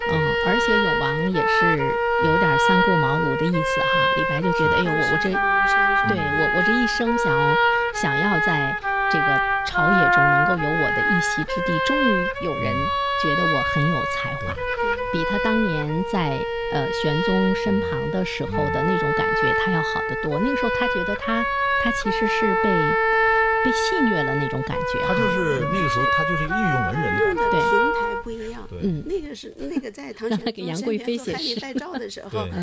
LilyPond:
\new Staff \with { instrumentName = "oboe" } { \time 4/4 \tempo 4 = 68 ais'4. a'8 ais'2 | c''4 ais'8 gis'8 g'4 gis'4 | ais'4 gis'4 g'4 f'4 | gis'4 c''4 cis''2~ |
cis''8 b'16 ais'16 b'4 ais'2~ | ais'4 a'2 b'4 | cis''4 a'2. | b'4 cis''4 fis'8 gis'8 ais'4 | }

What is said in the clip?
嗯，而且永王也是有点三顾茅庐的意思哈。李白就觉得，哎呦，我我这对我我这一生想要想要在这个朝野中能够有我的一席之地，终于有人觉得我很有才华，比他当年在呃玄宗身旁的时候的那种感觉，他要好得多。那个时候他觉得他他其实是被被戏谑了那种感觉哈，他就是那个时候，他就是一个御用文人的感觉。用的对。平台不一样。对。嗯。那个是 那个在唐让玄宗给杨贵妃写翰林带诏的时候，